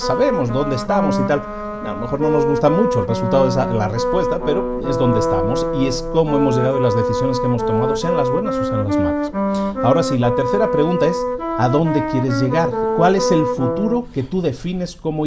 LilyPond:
\new Staff \with { instrumentName = "bassoon" } { \time 4/4 \tempo 4 = 137 b4 gis4 g4 gis4~ | gis4 ais4 b4 fis4~ | fis4 b4 b,4 e4~ | e2~ e16 a4 b8.~ |
b4~ b16 a4 b4 c'8.~ | c'16 d'4 g4 c'4 b8.~ | b2 e'4 dis'4 | cis'8 b8 a4 b4 e4 | }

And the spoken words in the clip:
sabemos, dónde estamos y tal. A lo mejor no nos gusta mucho el resultado de la respuesta, pero es dónde estamos y es cómo hemos llegado y las decisiones que hemos tomado, sean las buenas o sean las malas. Ahora sí, la tercera pregunta es, ¿a dónde quieres llegar? ¿Cuál es el futuro que tú defines como